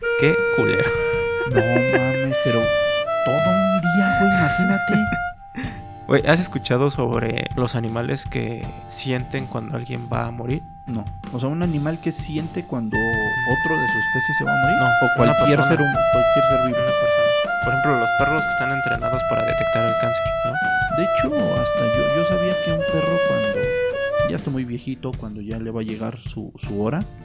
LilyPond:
\new Staff \with { instrumentName = "clarinet" } { \time 4/4 \tempo 4 = 79 ais'2 c''4 d''4 | e''4 f''2 g''4~ | g''1~ | g''1~ |
g''4 a''2 f''4 | e''8 f''16 g''16 e''4 d''4 f''4~ | f''4 e''2 fis''8 e''8 | d''2 cis''4 b'8 cis''16 d''16 | }